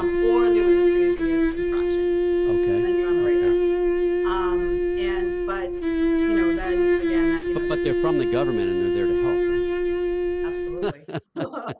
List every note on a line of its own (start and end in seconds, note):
0.00 1.17 F4
1.18 1.56 E4
1.56 5.82 F4
5.82 6.60 E4
6.64 7.01 F4
7.01 7.40 E4
7.42 10.91 F4